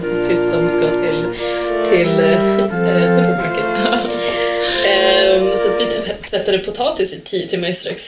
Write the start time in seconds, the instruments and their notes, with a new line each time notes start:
0.00 cello A#2, horn D4, viola F4, clarinet A#4
1.35 cello A#3, horn F4, viola A#4, clarinet D5
1.67 cello A3
2.01 cello G3, horn G4, clarinet E5
2.69 cello F3, horn C4, viola A4, clarinet F5
3.36 cello A3, horn F4, viola C5
4.02 cello A#3, viola A#4, clarinet D5
4.72 cello A3, clarinet C5, viola C5
5.39 cello A#3, viola A#4, clarinet D5